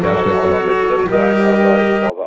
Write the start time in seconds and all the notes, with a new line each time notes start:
0.00 F#3 F#4 A4 C#5
1.07 G3 G4 A#4 D#5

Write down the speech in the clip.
vielleicht darstellbar. auch noch mit drin sein, aber ich glaube